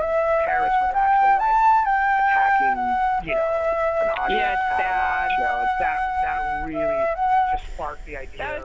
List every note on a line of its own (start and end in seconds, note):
0.00 0.46 E5
0.46 0.92 F#5
0.93 1.39 G5
1.39 1.85 A5
1.85 2.74 G5
2.74 3.21 F#5
3.27 4.15 E5
4.15 6.69 F#5
6.73 7.14 E5
7.14 7.60 F#5